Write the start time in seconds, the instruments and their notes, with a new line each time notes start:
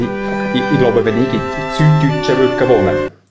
0.00 cello G3, viola G4, violin B4 G5
1.05 cello C4, violin E5 A5
2.07 cello D4, viola F#4, violin D5
2.59 violin C5